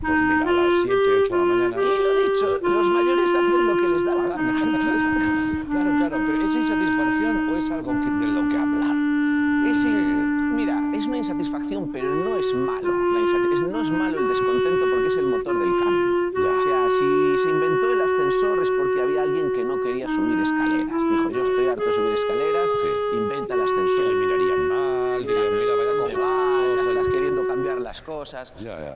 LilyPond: \new Staff \with { instrumentName = "clarinet" } { \time 4/4 \tempo 4 = 69 dis'8 f'8 g'8 f'8 g'4 f'4~ | f'4 dis'4. d'8 dis'4~ | dis'4 d'2.~ | d'4.~ d'16 fis'4 f'4 dis'16~ |
dis'16 fis'4. f'4 fis'4~ fis'16~ | fis'2. dis'4 | e'8 fis'8 gis'2 fis'4~ | fis'4 gis'4 fis'2 | }